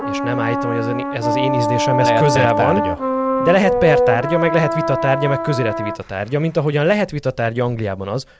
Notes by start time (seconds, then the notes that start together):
0.00 C#4
1.19 D4
2.97 C4
3.61 B3
4.19 E4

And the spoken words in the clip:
És nem állítom, hogy ez, ez az én ízlésemhez Lehet közel van. pertárgya. De lehet pertárgya, meg lehet vitatárgya, meg közéleti vitatárgya, mint ahogyan lehet vitatárgya Angliában az,